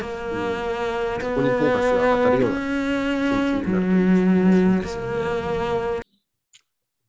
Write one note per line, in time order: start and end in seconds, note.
0.00 1.20 A#3
1.21 2.41 B3
2.42 3.62 C#4
3.65 4.83 F#3
4.83 6.02 A#3